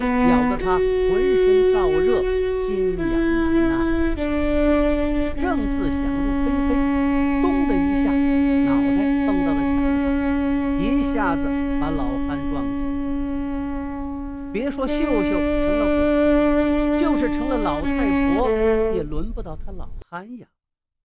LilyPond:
\new Staff \with { instrumentName = "viola" } { \time 4/4 \tempo 4 = 101 b4 fis'2.~ | fis'4 e'2 d'4~ | d'4 cis'2.~ | cis'1~ |
cis'1~ | cis'1~ | cis'4 d'2.~ | d'2 cis'4 a4 | }